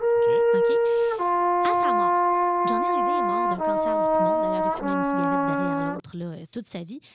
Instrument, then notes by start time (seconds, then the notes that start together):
trombone
0.00 A#4
1.18 F4
3.58 D#4
4.79 C#4